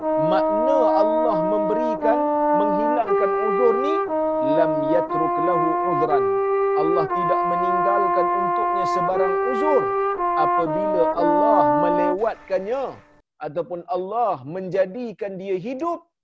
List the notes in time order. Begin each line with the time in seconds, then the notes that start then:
0.00 D#4
1.99 D4
3.06 G4
4.07 D#4
5.08 F4
6.09 G4
7.09 F4
9.14 G4
10.16 F4
10.65 D#4
11.16 D4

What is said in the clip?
makna Allah memberikan menghilangkan uzur ni lam yatruk lahu uzran. Allah tidak meninggalkan untuknya sebarang uzur apabila Allah melewatkannya ataupun Allah menjadikan dia hidup